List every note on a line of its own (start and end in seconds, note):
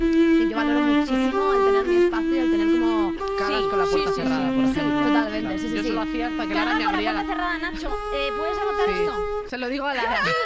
0.00 0.53 E4
0.54 1.07 D4
1.07 1.32 C4
1.32 1.84 G4
1.85 2.11 F4
2.11 3.16 E4
3.18 4.20 G4
4.20 4.73 C4
4.74 5.27 D4
5.27 7.88 D#4
7.88 9.45 G#4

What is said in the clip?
que yo valoro muchísimo el tener mi espacio, el tener como... cagas Sí, con la puerta sí, cerrada, sí. por Sí, ejemplo. totalmente, sí, sí, Yo sí. lo hacía hasta que Caga Lara me con la abría puerta cerrada, Nacho. Eh, ¿Puedes anotar Sí. esto? Se lo digo a Lara.